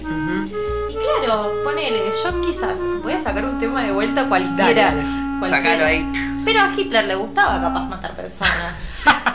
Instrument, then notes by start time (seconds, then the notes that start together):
clarinet
0.00 D#4
0.50 G#4
0.91 A4
1.39 G#4
1.84 A4
2.29 F4
2.54 F#4
2.76 F4
2.99 D#4
3.24 C#4
7.46 C4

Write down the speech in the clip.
Y claro, ponele, yo quizás voy a sacar un tema de vuelta cualquiera. Dale, dale. cualquiera. Sacalo ahí. Pero a Hitler le gustaba capaz matar personas.